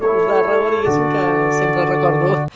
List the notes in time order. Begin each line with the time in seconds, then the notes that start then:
0.00 A3 E4 A4 C#5
0.82 D3 F#4 D5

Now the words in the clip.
us de raó, diguéssim, que sempre recordo